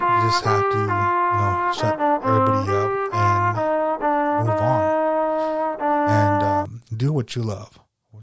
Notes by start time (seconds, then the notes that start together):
0.00 F4
0.45 G4
0.88 F4
1.78 D#4
1.98 D4
2.22 C4
2.66 G4
3.11 F4
3.55 D#4
4.01 D4
4.45 D#4
5.79 D4